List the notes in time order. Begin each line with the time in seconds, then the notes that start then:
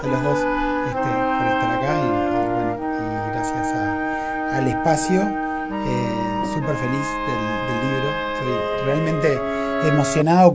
0.00 B3 D4 B4 G#5
0.90 C4 D#4 C5 G5
1.84 D4 F4 F5
2.31 A#4
2.75 D#4 G5
5.69 G3 A#5
6.60 G#3 C5 G#5
8.43 G#4 D#5
9.33 C#4 C#5 E5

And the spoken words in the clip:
a los dos este, por estar acá y, bueno, y gracias a, al espacio. Eh, Súper feliz del, del libro. Estoy realmente emocionado,